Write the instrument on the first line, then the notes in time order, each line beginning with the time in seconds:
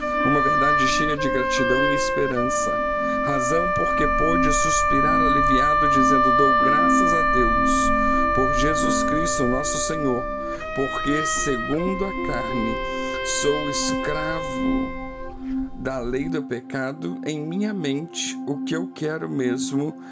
oboe
0.00 D5
1.17 C5
2.35 D5
10.58 D#5
11.76 C5